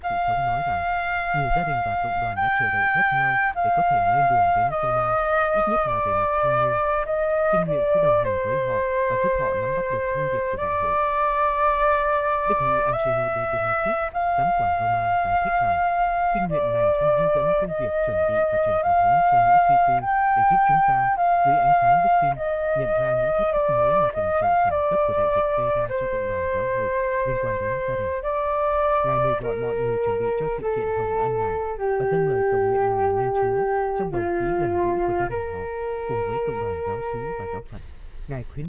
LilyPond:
\new Staff \with { instrumentName = "flute" } { \time 4/4 \tempo 4 = 51 f''2 g''4 f''4 | dis''4 d''4 dis''8 d''8 c''4~ | c''4 d''2 e''4 | f''2 d''4 dis''4 |
f''4 g''4 f''4 dis''4 | d''8 dis''16 f''16 d''4 c''2 | d''4 ais'4 a'4 g'4~ | g'4 f'4 ais'2 | }